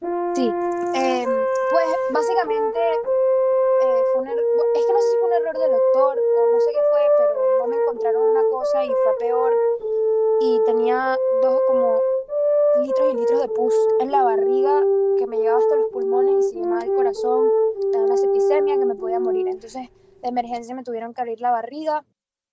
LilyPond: \new Staff \with { instrumentName = "horn" } { \time 4/4 \tempo 4 = 98 f'2 c''4. ais'8 | a'8 ais'8 c''2 ais'4~ | ais'4 c''4 ais'4 d''4 | c''8 ais'8 a'4 d''8 c''8 ais'4 |
a'2 c''2 | d''4 c''8 ais'8 a'4 g'4~ | g'4 a'4 g'4 f'8 g'8 | a'4 g'2 fis'4 | }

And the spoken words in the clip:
Sí, em, pues básicamente eh, fue un er es que no sé si fue un error del doctor o no sé qué fue, pero no me encontraron una cosa y fue peor y tenía dos como litros y litros de pus en la barriga que me llegaba hasta los pulmones y se llamaba el corazón de una septicemia que me podía morir. Entonces, de emergencia me tuvieron que abrir la barriga.